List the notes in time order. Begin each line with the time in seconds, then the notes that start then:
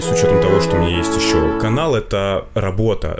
0.00 E3 B3 G#4 B4
0.46 C4
0.67 D4
0.91 A2 C#4 E4 A4